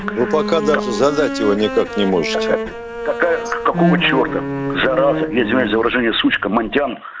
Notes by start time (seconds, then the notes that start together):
0.00 G#3
1.04 C#4
1.61 C4
1.86 A#3
2.12 A3
2.69 A#3
3.73 F3
3.99 D#3
4.25 C#3
4.83 D#3
5.32 G#2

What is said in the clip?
Вы пока даже задать его никак не можете. Какая, какая- какого черта, зараза, я извиняюсь за выражение, сучка, Монтян,